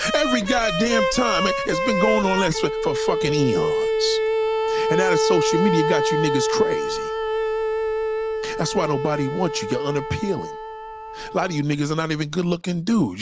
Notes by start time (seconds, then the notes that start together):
0.00 D#5
0.46 C#5
0.60 D#5
0.88 C5
1.13 C#5
1.69 C5
2.23 A#4
2.53 A4